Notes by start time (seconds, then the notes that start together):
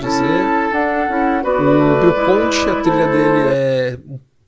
0.00 C#4 E4 A4 A5
0.71 D4 F#5
1.08 C#4 E4
1.41 B3 F#4 B4 D5
1.78 A3
2.15 G#3 E4
2.83 A3 A4 C5